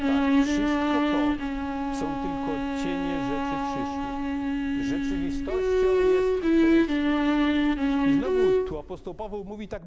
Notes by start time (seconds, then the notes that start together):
0.00 C#4
0.45 D4
1.39 C#4
5.49 F#4
6.42 E4
6.88 D4
7.76 C#4
8.24 F#4